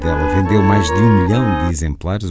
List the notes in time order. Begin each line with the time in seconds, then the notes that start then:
0.00 B3 D4 B4 G#5
0.43 A3 E4 C#5 A5
0.85 A#3 F4 A#5
1.27 C4 D#4 D#5 G#5